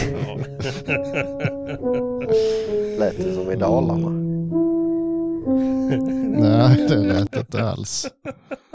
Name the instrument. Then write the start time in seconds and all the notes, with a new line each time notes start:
tuba
0.00 C#3
0.87 C#4
1.82 B3
2.26 A3
2.66 G#3
3.17 F#3
3.62 E3
4.50 E4
5.45 C4
6.33 D4